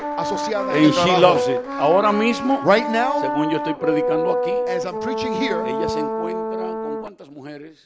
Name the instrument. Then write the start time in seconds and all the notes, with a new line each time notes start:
trombone
0.00 D4
0.53 C4
1.09 B3
1.63 C#4
2.75 D4
3.78 B3
4.87 A3